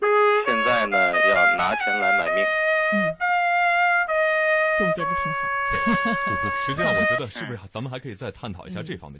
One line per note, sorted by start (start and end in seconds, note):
0.02 0.44 G#4
0.44 0.89 C#5
0.91 1.13 F5
1.13 1.35 D#5
1.35 1.57 F5
1.58 1.69 F#5
1.70 1.80 G#5
1.80 2.01 F#5
2.01 2.24 F5
2.25 3.15 D#5
3.20 4.07 F5
4.07 4.97 D#5
4.98 6.77 C#5
6.77 7.19 D#5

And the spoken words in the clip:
现在呢要拿钱来买命。嗯，总结的挺好。实际上，我觉得是不是 咱们还可以再探讨一下这方面？